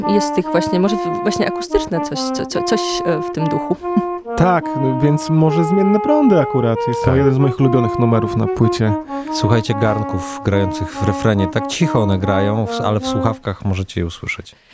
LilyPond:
\new Staff \with { instrumentName = "saxophone" } { \time 4/4 \tempo 4 = 143 d'4 dis'4 f'2 | dis'8 d'8 c'4 f'2 | d'4 f'4 ais4 dis'4~ | dis'4 gis'2. |
ais'4 gis'8 fis'8 f'2 | fis'8 f'8 dis'8 cis'8 dis'4 cis'4~ | cis'4 dis'4 cis'4 dis'8 cis'8 | dis'4 cis'4 ais4 c'4 | }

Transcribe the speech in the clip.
Jest tych właśnie, może właśnie akustyczne coś, co, coś e, w tym duchu. Tak, więc może zmienne prądy akurat. Jest tak. to jeden z moich ulubionych numerów na płycie. Słuchajcie garnków grających w refrenie. Tak cicho one grają, ale w słuchawkach możecie je usłyszeć.